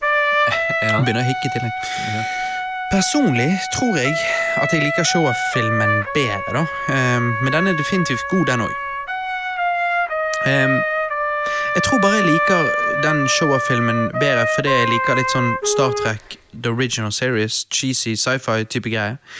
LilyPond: \new Staff \with { instrumentName = "trumpet" } { \time 4/4 \tempo 4 = 119 d''4 e''4 fis''2~ | fis''1 | e''2 fis''4 d''4 | cis''1~ |
cis''2 fis''4 f''4 | dis''2 d''2~ | d''1 | dis''4 c''2 gis'4 | }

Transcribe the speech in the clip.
Ja. jeg begynner å hikke til deg. Ja. Personlig tror jeg at jeg liker show-filmen bedre, da. Um, men den er definitivt god, den òg. Jeg tror bare jeg liker den Showa-filmen bedre fordi jeg liker litt sånn Star Trek, The Original Series, cheesy sci-fi-type greier.